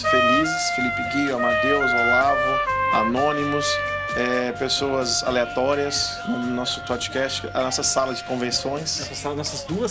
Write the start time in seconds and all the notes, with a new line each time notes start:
0.03 D#5
0.43 F5
1.37 D#5
1.80 F5
2.27 D5
2.66 C5
3.16 D5
4.45 F5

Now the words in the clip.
felizes, Felipe Guio, Amadeus, Olavo, Anônimos, é, pessoas aleatórias no nosso podcast, a nossa sala de convenções. Essas sala- nossas duas